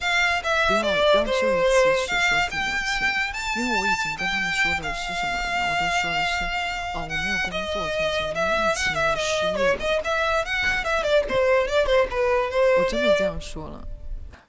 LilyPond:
\new Staff \with { instrumentName = "violin" } { \time 4/4 \tempo 4 = 144 f''4 e''4 d''4 c''4~ | c''4 f''4 g''2 | a''2 g''4. f''8~ | f''1~ |
f''4 fis''4 dis''2 | e''4 fis''8 e''8 dis''4 cis''8 dis''8 | e''4 fis''4 e''8 d''8 c''4 | d''8 c''8 b'4 c''4 d''4 | }